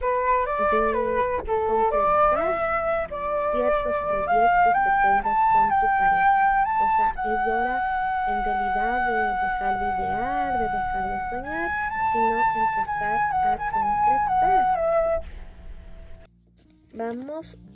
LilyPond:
\new Staff \with { instrumentName = "flute" } { \time 4/4 \tempo 4 = 126 b'4 d''4 b'4 a'4 | d''4 e''4. d''4.~ | d''4 f''4 g''4 a''4 | g''2 a''4 fis''4~ |
fis''1~ | fis''1 | gis''4 a''2 gis''4 | fis''8 gis''16 a''16 gis''4 fis''4 e''4 | }